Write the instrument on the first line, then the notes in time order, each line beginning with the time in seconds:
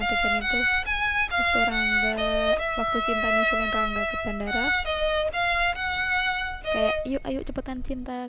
violin
0.00 F5
0.41 F#5
0.85 G#5
1.30 F5
1.70 F#5
2.17 D#5
2.59 E5
4.46 F#5
4.85 D#5
5.32 F5
5.75 F#5
6.64 D#5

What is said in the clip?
adegan itu waktu Rangga waktu cinta nyusulin Rangga ke bandara kayak yuk ayo cepetan cinta